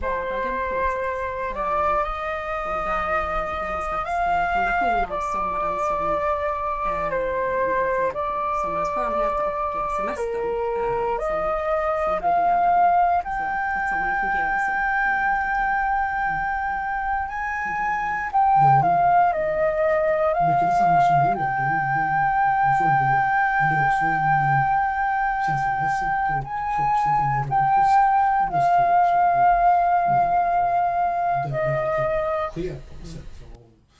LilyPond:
\new Staff \with { instrumentName = "flute" } { \time 4/4 \tempo 4 = 59 c''4. d''8 dis''2 | f''4 d''2 c''4 | d''2 ais'4 dis''4 | f''4 g''2.~ |
g''4 gis''4 g''8 f''8 dis''4 | f''4 g''2.~ | g''2 gis''4 g''4 | f''2. dis''4 | }